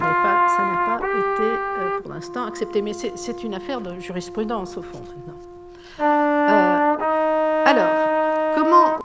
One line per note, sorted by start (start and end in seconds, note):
0.00 0.99 F4
1.01 2.01 G4
2.01 5.98 F4
5.98 6.98 D4
7.00 9.00 D#4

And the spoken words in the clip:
n'a pas, été euh, pour l'instant accepté, mais c'est une affaire de jurisprudence au fond maintenant. alors, comment